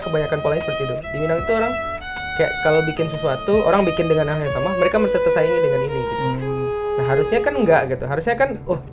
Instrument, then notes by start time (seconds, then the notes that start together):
violin
0.00 D#5
1.03 E5
2.00 F#5
2.96 D#5
4.44 C#5
4.94 B4
5.87 A#4
6.40 G#4